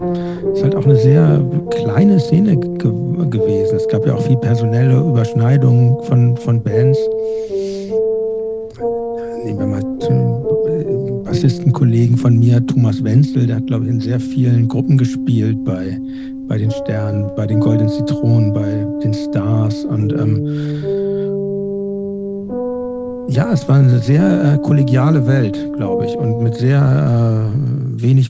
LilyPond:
\new Staff \with { instrumentName = "tuba" } { \time 4/4 \tempo 4 = 72 f8 g8 a8 f8 ais4 f4 | a4 ais2. | a4 g8 a4 ais4 c'8 | ais8 a8 g8 f4 c'4.~ |
c'1 | cis'4 d'2. | d4 g2 b4 | cis'4 d'2 ais4 | }